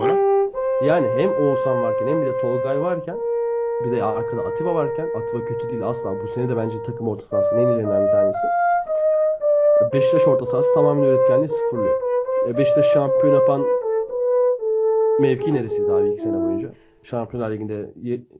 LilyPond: \new Staff \with { instrumentName = "horn" } { \time 4/4 \tempo 4 = 115 g'4 c''2.~ | c''2 ais'2~ | ais'1~ | ais'2 d''4 dis''4 |
f''4 dis''4 d''4 c''4 | b'4 c''4 ais'8 c''8 b'8 c''8 | d''4 c''4 b'8 a'8 b'4 | a'4. gis'16 fis'16 gis'4 e'4 | }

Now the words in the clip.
Doğru. var. Yani hem Oğuzhan varken hem bir de Tolgay varken bir de arkada Atiba varken Atiba kötü değil asla. Bu sene de bence takım orta sahasının en iyilerinden bir tanesi. Beşiktaş orta sahası tamamen üretkenliği sıfırlıyor. E, Beşiktaş şampiyon yapan mevki neresiydi abi iki sene boyunca? Şampiyonlar Ligi'nde